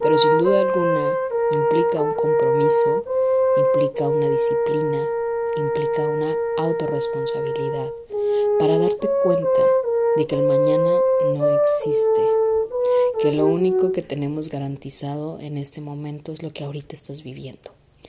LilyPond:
\new Staff \with { instrumentName = "horn" } { \time 4/4 \tempo 4 = 137 ais'4 c''2 ais'4~ | ais'8 a'8 ais'2 c''4~ | c''4 ais'2.~ | ais'1~ |
ais'2~ ais'8 gis'4.~ | gis'8 cis''4 c''4 ais'4 c''8~ | c''2 d''4 a'4~ | a'4 b'4 a'8 g'8 fis'4 | }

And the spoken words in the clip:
pero sin duda alguna implica un compromiso, implica una disciplina, implica una autorresponsabilidad para darte cuenta de que el mañana no existe, que lo único que tenemos garantizado en este momento es lo que ahorita estás viviendo.